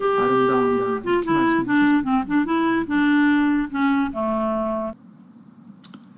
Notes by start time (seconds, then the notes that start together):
0.00 G4
1.03 F4
1.24 E4
1.65 D4
2.03 C4
2.27 D4
2.45 E4
2.86 D4
3.70 C#4
4.12 A3